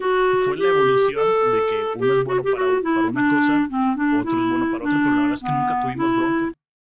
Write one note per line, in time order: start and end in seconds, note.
0.00 0.56 F#4
0.57 1.13 G4
1.13 1.98 A4
1.98 2.25 G4
2.25 2.40 F#4
2.43 2.55 G4
2.55 2.81 F#4
2.81 3.10 E4
3.12 3.69 D4
3.69 3.96 C4
3.96 4.23 D4
4.23 4.80 E4
4.81 5.38 D4
5.41 5.95 B3
5.95 6.51 E4